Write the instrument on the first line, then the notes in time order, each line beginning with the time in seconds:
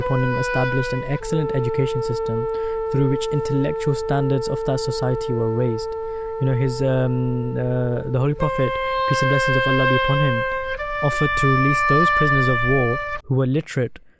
oboe
0.00 B4
1.21 A4
8.39 C5
10.78 D5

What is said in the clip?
upon him, established an excellent education system through which intellectual standards of that society were raised. You know, his um, uh, the Holy Prophet, peace and blessings of Allah be upon him, offered to release those prisoners of war who were literate